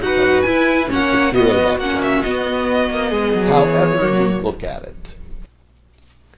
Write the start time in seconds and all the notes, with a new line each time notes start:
0.00 D#4 F#4 B4 F#5
0.42 E4 G#5
0.86 A#3 C#4 C#5
0.92 F#5
1.33 B3 F#4 D#5
1.78 A#3 C#4 F#5
2.02 E5
2.22 B3 D#5
2.90 A#3
3.08 G#3 G#4
3.34 F#3
3.54 E3 C#5
4.00 F#3 A#3 F#4